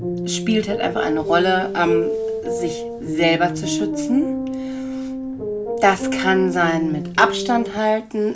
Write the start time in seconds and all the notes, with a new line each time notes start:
0.00 F3
0.69 A#3
0.94 A3
1.23 G3
1.84 A3
2.44 A#3
3.04 D#3
3.62 D#4
3.91 D4
4.20 C4
5.39 G#3
5.65 A#3
5.99 C4
6.59 F3
7.16 G3